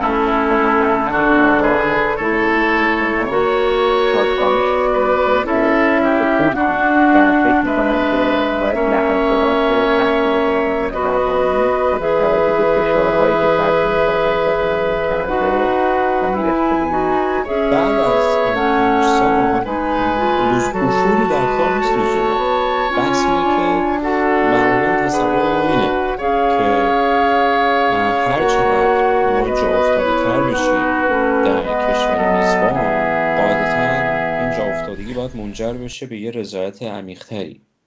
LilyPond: <<
  \new Staff \with { instrumentName = "flute" } { \time 4/4 \tempo 4 = 55 a'4. b'8 cis''2 | d''4 e''4 fis''4 e''4~ | e''2 dis''4 e''4~ | e''2 fis''4 gis''4 |
e''4 fis''4 gis''4 a''4~ | a''4 gis''4 fis''2 | f''2 fis''4 dis''8 cis''8 | b'4 dis''4 e''2 | }
  \new Staff \with { instrumentName = "oboe" } { \time 4/4 e'4 fis'8 gis'8 a'4 cis''4~ | cis''8 b'8 a'8 g'8 fis'4 b'4 | cis''2 b'2~ | b'1 |
cis''2 b'4 a'8 b'8 | cis''2 a'4 b'4 | cis''2. b'4 | fis'4 b'8 a'8 gis'2 | }
  \new Staff \with { instrumentName = "clarinet" } { \time 4/4 cis'4 d'4 e'4 fis'4~ | fis'4 e'4 d'2 | cis'2 fis'4 gis'4~ | gis'2 fis'4 e'8 fis'8 |
gis'4 cis'4 dis'8 f'8 fis'4~ | fis'4 f'4 fis'4 gis'8 fis'8 | gis'2 fis'4. e'8 | dis'8 cis'8 b2. | }
  \new Staff \with { instrumentName = "bassoon" } { \time 4/4 a4 d4 a4 ais4 | b4 cis'4 d'4 gis4 | ais2 b4 e4~ | e2 dis'4 e'8 dis'8 |
cis'8 b8 a4 gis4 fis8 gis8 | a8 b8 cis'8 d'2~ d'8 | cis'2 ais4 b4~ | b8 a8 gis8 fis8 e2 | }
>>